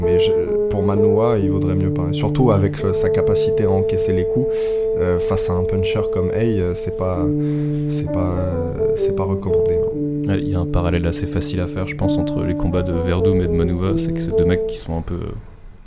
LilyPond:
\new Staff \with { instrumentName = "tuba" } { \time 4/4 \tempo 4 = 130 a4 gis4 a4 d4~ | d2 a2~ | a1~ | a2.~ a8 d8~ |
d4. d'8 cis'8 b8 a8 g8~ | g8 a4 d2~ d8~ | d2 d'4. cis'8 | b8 a8 gis8 fis8 e4 a4 | }